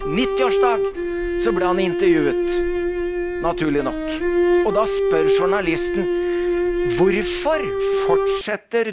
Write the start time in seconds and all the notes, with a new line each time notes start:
0.00 G4
0.95 F4
3.77 D#4
4.20 F4
4.68 G4
5.61 F4
7.51 G4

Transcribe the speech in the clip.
90-årsdag så ble han intervjuet, naturlig nok. Og da spør journalisten hvorfor fortsetter